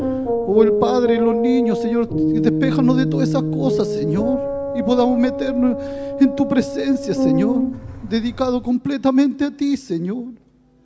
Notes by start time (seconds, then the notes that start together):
0.00 C4
0.25 A#3
0.50 G#3
1.04 A#3
2.11 D#3
3.64 G#3
4.16 C#4
7.16 C4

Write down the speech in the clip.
Oh el Padre, los niños, Señor, despejanos de todas esas cosas, Señor. Y podamos meternos en tu presencia, Señor. Dedicado completamente a ti, Señor.